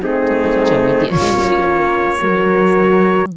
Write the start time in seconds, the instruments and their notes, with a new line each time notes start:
0.00 cello A3, horn C4, flute D#4, trumpet G#4
1.08 cello A#3, flute C#4, horn F4, trumpet C#5
2.19 cello F#3, horn F#4, flute A#4